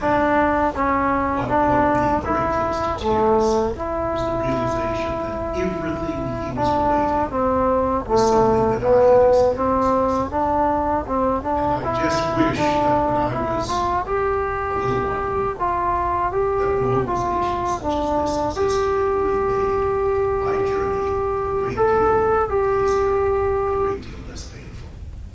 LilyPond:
\new Staff \with { instrumentName = "trombone" } { \time 4/4 \tempo 4 = 80 d'4 cis'4 d'4 e'4 | a4 e'2.~ | e'8. d'4 c'4 a4 b16~ | b8. c'4 d'4 c'8 d'8 e'16~ |
e'8. d'4 e'8 f'8 g'4~ g'16~ | g'8. f'4 g'4 f'4 d'16~ | d'8. g'2.~ g'16~ | g'4 a'4 g'2 | }